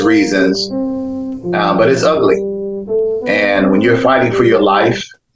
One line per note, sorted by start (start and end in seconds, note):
0.00 0.36 A#3
0.36 0.70 G3
0.70 1.41 C4
1.43 2.15 F3
2.15 2.87 G3
2.87 3.21 A3
3.21 3.57 B3
3.57 4.29 C4
4.29 5.00 G3